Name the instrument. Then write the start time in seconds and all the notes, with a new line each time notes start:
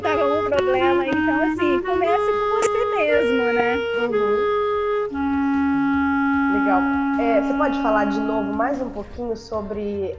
clarinet
0.00 G#4
0.53 F#4
0.78 F4
1.04 D#4
1.55 F4
1.82 F#4
2.04 G#4
3.07 A#4
4.09 G#4
5.10 C#4